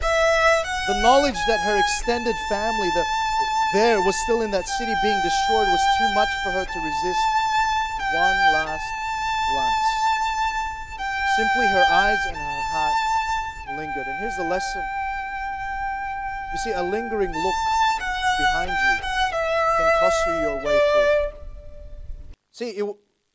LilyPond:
\new Staff \with { instrumentName = "violin" } { \time 4/4 \tempo 4 = 90 e''4 fis''4 gis''4 a''4~ | a''2. g''4~ | g''2 a''2 | g''4 a''2.~ |
a''8 g''2 a''4.~ | a''8 g''2.~ g''8~ | g''2 a''4 fis''4 | g''8 fis''8 e''2 d''4 | }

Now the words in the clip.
The knowledge that her extended family the, there was still in that city being destroyed was too much for her to resist one last glance. Simply her eyes and her heart lingered. And here's the lesson you see, a lingering look behind you can cost you your way forward. See, it,